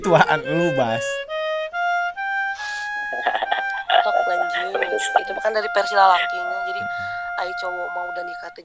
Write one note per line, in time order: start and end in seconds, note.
0.01 0.23 G#4
0.24 0.43 A#4
0.43 0.86 C5
0.86 1.27 C#5
1.27 1.70 D#5
1.71 2.14 F5
2.14 2.57 G5
2.57 3.42 G#5
3.43 3.86 G5
3.86 4.71 F5
4.73 5.59 G5
5.59 8.57 F5